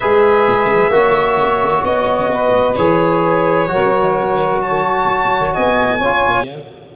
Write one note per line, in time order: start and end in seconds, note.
0.00 0.89 G#3
0.00 0.91 G#4
0.00 0.92 B4
0.00 1.83 E5
0.89 1.81 A#3
0.89 2.76 F#4
0.89 2.32 C#5
1.83 2.75 B3
1.83 2.76 D#5
2.32 3.70 B4
2.76 3.68 E3
2.76 3.68 G#4
2.76 4.60 C#5
3.68 5.52 F#3
3.68 5.98 F#4
3.68 4.62 A#4
4.61 5.53 C#5
4.61 5.53 A5
5.53 5.99 B3
5.53 5.97 D#5
5.53 6.44 G#5
5.97 6.44 C#4
5.97 6.43 C#5
6.03 6.44 F4